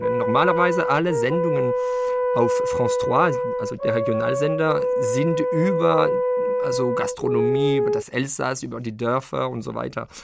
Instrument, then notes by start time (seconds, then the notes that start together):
horn
0.00 B4
1.08 A#4
1.28 B4
3.78 C#5
4.66 B4
7.19 G#4